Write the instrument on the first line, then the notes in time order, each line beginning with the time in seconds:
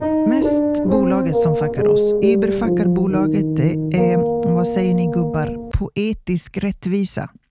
tuba
0.00 D#4
0.43 D4
0.89 C4
1.32 A#3
1.76 G#3
2.21 G3
2.65 F3
3.09 D#3
3.96 A#3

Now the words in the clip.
Mest bolaget som fuckar oss. Uber fuckar bolaget. Det är, vad säger ni gubbar, poetisk rättvisa.